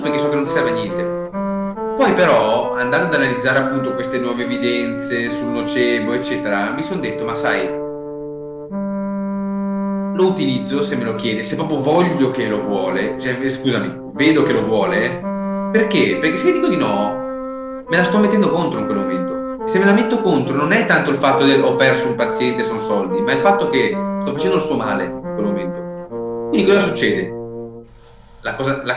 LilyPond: \new Staff \with { instrumentName = "bassoon" } { \time 4/4 \tempo 4 = 69 d8 e8 f8 g8 a4 b4 | c'4 cis'4 d'2 | d2 g2~ | g4. c2~ c8~ |
c16 d16 e8 f8 g4 c'4.~ | c'8 b4 c'4 a4 f8~ | f8 ais4 a4 ais4 g8 | dis8 c8 f4 ais,2 | }